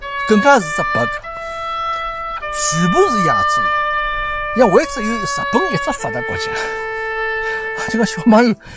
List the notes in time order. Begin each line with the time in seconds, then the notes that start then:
0.01 C#5
0.59 D5
1.23 E5
2.41 D5
4.80 C#5
5.98 A4